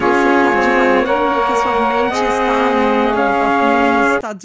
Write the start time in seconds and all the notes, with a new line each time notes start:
0.00 C#4 F4 G#4 C#5
0.54 C4
1.04 A#3 A#4 C#5 F#5
2.09 C4 G#4 D#5
3.13 C#4 C#5 F5